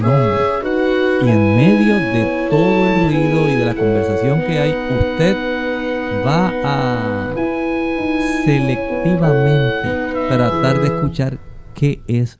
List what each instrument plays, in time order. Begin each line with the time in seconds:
0.00 tuba C#4, viola G#4, horn C#5, oboe E5
0.61 tuba D#4, viola F#4, horn B4, oboe F#5
1.23 viola E4, tuba E4, oboe G#5
1.55 tuba D#4
1.86 tuba C#4, horn C#5
2.19 tuba B3
2.48 tuba A3, oboe A5
3.11 tuba B3, horn G#4, oboe G#5
3.76 tuba A3, horn C#5, oboe F#5
4.35 tuba B3, viola D#4, horn B4
7.35 tuba E4, viola E4, oboe G#5
7.96 tuba D#4
8.56 tuba C#4, horn C#5
8.89 tuba B3
9.22 tuba A3, oboe F#5
9.83 tuba B3, viola D#4, horn B4
10.14 oboe E5
10.48 tuba E3, viola G#4